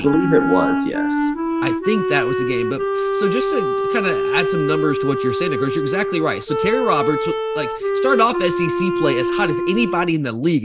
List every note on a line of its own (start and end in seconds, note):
0.00 0.91 C#4
0.91 1.34 D4
1.34 1.80 E4
1.80 2.72 F#4
2.75 6.44 G4
6.47 7.80 A4
7.80 8.26 G4
8.30 10.11 F4